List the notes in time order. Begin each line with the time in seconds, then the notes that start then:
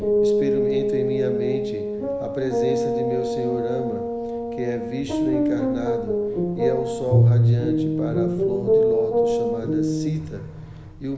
0.00 G#3
2.00 C#4
2.50 A#3
5.09 D#4
5.32 D4
5.59 C4
5.84 A#3
6.06 G#3
6.35 F3
6.58 A#3
7.10 A#2
7.59 D#3
8.13 F3
8.37 G3
8.65 A3
9.11 A#3
9.64 D#3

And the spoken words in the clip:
experimento em minha mente a presença de meu Senhor Ama, que é visto encarnado e é o sol radiante para a flor de lótus chamada Sita, e o